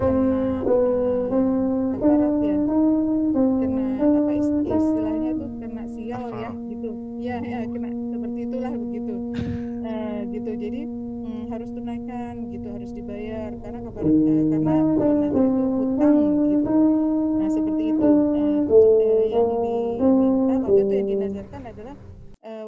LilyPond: \new Staff \with { instrumentName = "tuba" } { \time 4/4 \tempo 4 = 90 c'4 b4 c'4 d'4 | dis'4 c'4 d'4 dis'4 | ais1~ | ais1~ |
ais1~ | ais4 dis4 dis'8 d'8 c'4 | d'4 dis'2 d'4 | a4 ais4 c'4 g4 | }